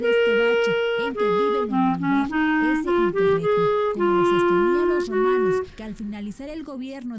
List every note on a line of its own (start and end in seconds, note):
0.00 1.12 A#4
1.14 1.68 G#4
1.68 1.96 C4
1.99 2.27 C#4
2.28 2.83 D#4
2.83 3.11 F4
3.12 3.40 G4
3.40 3.96 G#4
3.96 5.07 F4
5.07 5.64 F#4